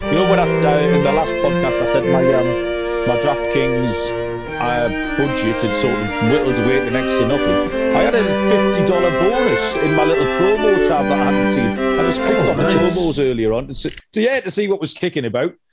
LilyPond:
<<
  \new Staff \with { instrumentName = "violin" } { \time 4/4 \tempo 4 = 148 d''4 c''2. | d''4 c''4 d''2~ | d''2. g''4~ | g''2 f''2 |
g''4 dis''4 d''4 c''4 | d''2 e''4 fis''4 | g''4 a''2 g''4~ | g''4 e''4 f''4 e''4 | }
  \new Staff \with { instrumentName = "violin" } { \time 4/4 ais'2 a'8 ais'8 c''4~ | c''8 ais'8 a'8 c''4 ais'4.~ | ais'1~ | ais'4 c''2 ais'8 gis'8 |
g'2.~ g'8 fis'16 f''16 | b'2 c''2~ | c''8 b'8 e''4 d''8 a'8 b'4~ | b'4 g'4 c''4 b'4 | }
  \new Staff \with { instrumentName = "viola" } { \time 4/4 g'2. f'4~ | f'1~ | f'2. dis'4~ | dis'2. d'4~ |
d'4 c'4 d'4 c'4 | g'2. a'4 | g'2 fis'4 d'4~ | d'4 c'2 e'4 | }
  \new Staff \with { instrumentName = "cello" } { \time 4/4 g8 f8 e4 f8 g8 a8 f8 | ais4 f8 a8 ais2~ | ais2 ais,4 dis4 | dis'8 d'8 c'8 ais8 gis4 ais4 |
b4 c'4 b4 a4 | g2 c'4 b8 a8 | e'4 c'4 d'4 g4~ | g4 c'8 b8 a4 g4 | }
>>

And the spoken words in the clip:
You know what? I, uh, in the last podcast, I said my um, my DraftKings uh, budget had sort of whittled away to next to nothing. I had a fifty dollar bonus in my little promo tab that I hadn't seen. I just clicked Oh, on nice. the promos earlier on to, see, to yeah to see what was kicking about,